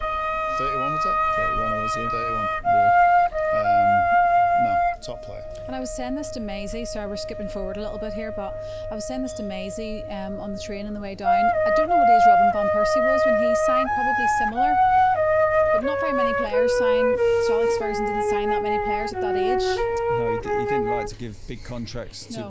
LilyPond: \new Staff \with { instrumentName = "flute" } { \time 4/4 \tempo 4 = 91 dis''1 | f''4 dis''8 f''2 dis''8~ | dis''1~ | dis''1~ |
dis''4 f''8 dis''8 f''4 dis''4~ | dis''4 gis''4 fis''4 dis''4 | cis''4 b'4 ais'4 gis'4~ | gis'4 fis'4 ais'4 gis'4 | }